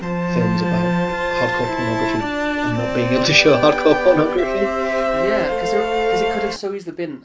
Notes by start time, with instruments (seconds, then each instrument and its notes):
0.00 cello F3, viola F4, violin C5 A5
1.10 cello F4
1.67 cello E4
2.19 cello D4, violin D5
2.75 cello C4
3.28 cello B3, viola G4, violin G5
4.37 cello C4, violin C5 E5
5.46 cello A3, viola A4, violin F5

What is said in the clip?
films about hardcore pornography and not being able to show hardcore pornography. Yeah, because because it could have so easily been.